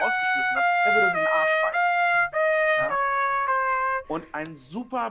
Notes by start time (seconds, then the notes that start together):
0.00 F#5
0.56 F5
1.14 D#5
1.72 F5
2.32 D#5
2.89 C#5
3.47 C5